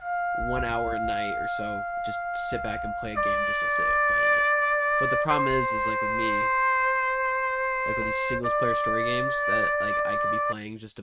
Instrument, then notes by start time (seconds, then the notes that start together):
trumpet
0.00 F5
3.15 D5
5.29 C5
8.43 D5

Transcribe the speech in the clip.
one hour a night or so just sit back and play a game just to sit and playing it. But the problem is, is like with me, like with these singles player story games that like I could be playing just to